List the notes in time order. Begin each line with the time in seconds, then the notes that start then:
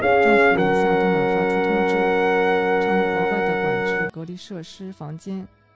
0.00 C#4 G#4 F5
0.54 F#3 A#4 F#5